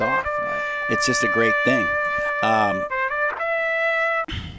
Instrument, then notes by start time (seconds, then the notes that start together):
trumpet
0.00 C5
0.24 D5
2.90 C5
3.09 D5
3.38 E5